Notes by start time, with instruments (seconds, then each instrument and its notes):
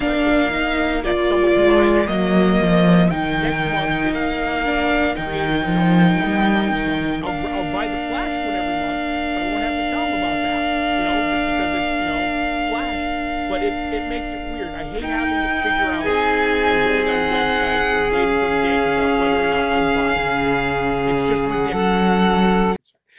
0.00 cello A#3, viola D4, saxophone A#4, violin F5
0.51 viola D#4
1.04 viola F4, violin D5
1.56 cello G#3
2.07 cello F#3, viola A#3, violin D#5
2.61 cello F3
3.09 cello D#3, viola D#4, violin G5
4.12 cello A#3, violin F5
4.65 viola D4
5.15 cello D#3, viola D#4, violin G5
5.66 cello F3
6.23 cello G3
6.71 cello D#3
7.23 cello A#3, viola D4, violin F5
15.00 cello D#4, viola D#4, violin G5
16.00 saxophone G#4, violin G#5
16.06 cello C4
17.08 violin F#5
18.07 viola C#4, cello C#4, violin F5
20.16 cello C#3
21.49 violin F#5
21.71 cello F#3, saxophone A4